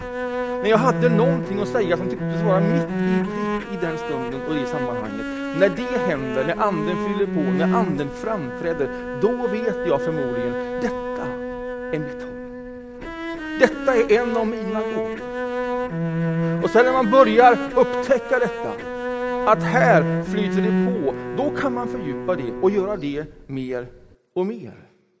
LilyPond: \new Staff \with { instrumentName = "cello" } { \time 4/4 \tempo 4 = 83 b4 e4 b,4 e4 | fis8 gis8 ais4 b4 cis'4 | b8 a8 gis4 fis4 b4~ | b1~ |
b2 e'8 dis'8 cis'8 b8 | a4 b4 e4 e'8 dis'8 | cis'8 b8 ais4 b4 e4 | fis4 b,2. | }